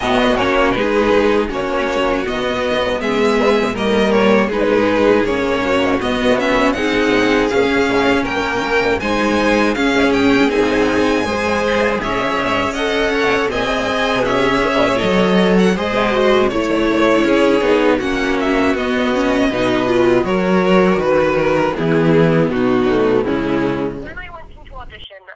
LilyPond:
<<
  \new Staff \with { instrumentName = "violin" } { \time 4/4 \tempo 4 = 80 dis''8 cis''8 b'4 cis''4 dis''4 | e''4 dis''8 cis''8 b'4 cis''4 | dis''8 e''8 fis''4 f''4 g''4 | gis''4 f''8 g''8 gis''2 |
e''4 fis''4 gis''4 e''4 | dis''8. fis''16 dis''4 cis''2 | fis''8 e''8 dis''2 cis''4 | b'8 ais'8 gis'4 fis'4 e'4 | }
  \new Staff \with { instrumentName = "violin" } { \time 4/4 fis'4 gis'4 fis'2 | gis'4 ais'4 gis'4. fis'8~ | fis'4 gis'2 ais'4 | c''4 gis'2 c''4 |
cis''4 dis''8 cis''8 dis''4 cis''4~ | cis''4 c''4 cis''4 gis'4 | fis'2 b'4 ais'4 | b'4 e'4 dis'4 cis'4 | }
  \new Staff \with { instrumentName = "viola" } { \time 4/4 b8 cis'8 dis'4 cis'4 b4~ | b4 ais4 dis'4 cis'4 | b8 cis'8 dis'4 cis'2 | dis'4 cis'4 dis'4 gis'4~ |
gis'4 a'4 gis'2 | a'4 gis'8 fis'8 e'4. dis'8 | cis'4 b8 cis'8 dis'8 f'8 fis'4~ | fis'4 b4. a8 gis4 | }
  \new Staff \with { instrumentName = "cello" } { \time 4/4 b8 ais8 gis4 ais4 b4 | gis4 g4 gis4 ais4 | b4 c'4 cis'4 ais4 | gis4 cis'4 c'4 gis4 |
cis'2 c'4 cis'4 | fis4 gis4 a4 cis'8 b8 | ais4 b4 b,4 fis4 | dis4 e4 b,4 cis4 | }
>>